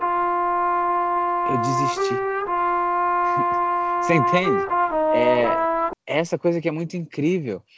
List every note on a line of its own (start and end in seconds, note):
0.00 1.96 F4
1.96 2.45 G4
2.46 4.43 F4
4.43 4.67 G4
4.69 4.90 F4
4.90 5.40 D#4
5.43 5.92 E4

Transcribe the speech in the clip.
eu desisti. Você entende? É, essa coisa que é muito incrível.